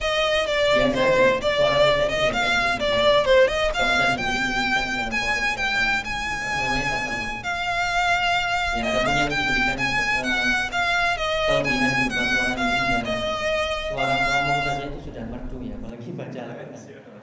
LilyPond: \new Staff \with { instrumentName = "violin" } { \time 4/4 \tempo 4 = 129 dis''4 d''4 c''4 d''4~ | d''8 dis''8 f''4 d''4 c''8 dis''8 | f''4 g''2 gis''4 | g''4 gis''2. |
f''2. dis''8 f''8 | g''4 gis''4 fis''4 f''4 | dis''4 gis''4 fis''4 f''4 | dis''2 f''2 | }